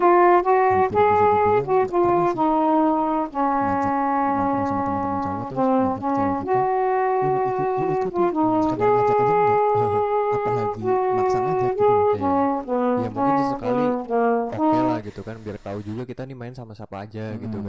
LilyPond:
\new Staff \with { instrumentName = "saxophone" } { \time 4/4 \tempo 4 = 128 f'4 fis'4 gis'4. fis'8 | f'4 dis'2 cis'4~ | cis'2.~ cis'8. c'16~ | c'8. cis'4 fis'2~ fis'16~ |
fis'4~ fis'16 f'8 dis'4 gis'4~ gis'16~ | gis'2. fis'4~ | fis'4 gis'4 cis'4 b4 | cis'4 b4 ais4 dis'4 | }